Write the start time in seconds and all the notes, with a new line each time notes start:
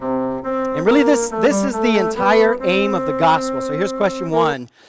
0.00 C3
0.43 C4
0.85 A#3
1.31 A3
1.49 G3
1.71 A3
2.14 B3
2.58 C4
4.31 A#3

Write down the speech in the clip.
And really, this, this is the entire aim of the gospel. So here's question one